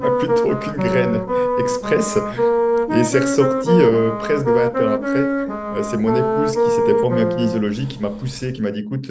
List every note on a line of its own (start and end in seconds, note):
0.00 0.26 B3
0.27 0.46 A#3
0.46 0.72 G#3
0.77 1.26 F#3
1.26 1.79 B3
1.82 2.35 G#3
2.36 2.87 A#3
2.87 3.11 D#4
3.11 3.37 C#4
3.39 3.65 C4
3.65 3.91 A#3
3.91 4.43 G#3
4.44 4.70 A#3
4.73 5.00 C4
5.00 5.47 C#4
5.47 6.00 G#3
6.05 6.54 A3
6.54 7.06 A#3
7.09 7.61 F3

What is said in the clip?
plutôt qu'une graine express. Et c'est ressorti euh, presque 20 ans après c'est mon épouse qui s'était formée en kinésiologie qui m'a poussé, qui m'a dit, écoute,